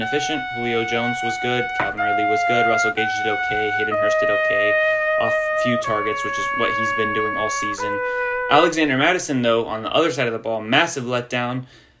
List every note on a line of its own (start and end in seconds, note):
0.00 1.94 F#5
1.97 2.93 F5
2.96 3.91 F#5
3.91 5.83 D#5
5.83 7.77 C#5
7.78 8.75 B4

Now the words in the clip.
efficient. Julio Jones was good. Calvin Ridley was good. Russell Gage did okay. Hayden Hurst did okay off few targets, which is what he's been doing all season. Alexander Mattison, though, on the other side of the ball, massive letdown.